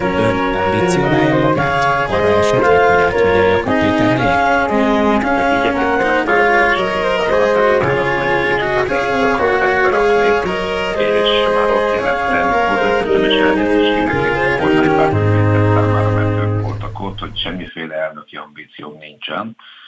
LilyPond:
<<
  \new Staff \with { instrumentName = "clarinet" } { \time 4/4 \tempo 4 = 115 cis''2 dis''4 f''4 | dis''4 f''4 cis''4 dis''4 | f''4 dis''4 f''4 fis''4 | f''4 dis''2 cis''4~ |
cis''8 dis''8 f''4 fis''4 f''4 | dis''2. f''4~ | f''4 dis''8 cis''8 c''4 ais'8 c''16 cis''16 | ais'4 gis'2. | }
  \new Staff \with { instrumentName = "flute" } { \time 4/4 ais'2~ ais'8 c''8 cis''4 | c''2 ais'4 gis'4~ | gis'2. ais'8 c''8 | cis''4. c''16 ais'16 c''4 gis'4~ |
gis'4 cis''2.~ | cis''4 c''2 cis''4~ | cis''8 c''8 ais'4 gis'2 | g'4 dis'2. | }
  \new Staff \with { instrumentName = "cello" } { \time 4/4 cis'4 fis'2 gis'4~ | gis'4 f'2 dis'4 | cis'4 gis4 cis'4. dis'8 | f'4 ais'4 gis'8 fis'8 f'4~ |
f'8 fis'8 gis'4 fis'4 gis'4 | ais'4 gis'2. | ais'4 dis'2 f'4 | dis'8 cis'8 c'2. | }
  \new Staff \with { instrumentName = "tuba" } { \time 4/4 fis4. f8 dis4 cis4 | gis4 a4 ais4 c'4 | cis'4 c'4 cis'4 ais4 | gis4 fis4 gis4 cis4~ |
cis4 cis'8 c'8 ais4 gis4 | fis4 gis2 cis'8 c'8 | ais8 gis8 g4 gis4 cis4 | dis4 gis,2. | }
>>